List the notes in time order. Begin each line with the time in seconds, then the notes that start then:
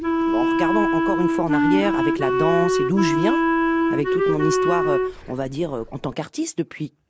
0.00 E4
1.47 D4
1.81 E4
2.17 F#4
2.93 E4
4.02 F#4
4.17 G4
4.37 F#4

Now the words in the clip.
en regardant encore une fois en arrière avec la danse et d'où je viens, avec toute mon histoire, euh, on va dire euh, en tant qu'artiste depuis